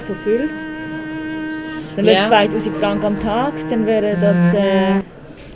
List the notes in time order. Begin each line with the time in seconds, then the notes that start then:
0.00 D#4
1.82 D#3
4.11 F3
4.56 G3